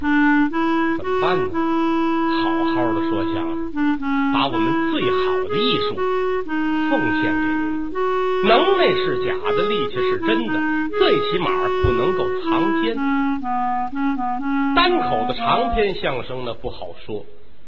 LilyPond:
\new Staff \with { instrumentName = "clarinet" } { \time 4/4 \tempo 4 = 121 d'4 e'4 fis'4 e'4~ | e'2.~ e'8 d'8 | cis'4 e'4 fis'4 gis'4 | fis'4 dis'2. |
fis'2. gis'4 | fis'8 e'8 dis'4 gis'4 fis'4~ | fis'4 e'4 cis'4 b4 | cis'8 b8 cis'4 b4 ais4 | }